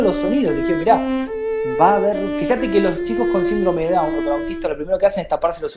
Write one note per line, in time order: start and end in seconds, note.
0.00 0.42 D4
0.45 0.86 E4
0.86 1.26 C4
1.26 2.10 A4
2.13 2.55 D4
2.57 2.95 E4
2.95 3.80 F4
3.85 4.69 E4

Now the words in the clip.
los sonidos. Le dije, mirá, va a haber. Fíjate que los chicos con síndrome de Down o con autista lo primero que hacen es taparse los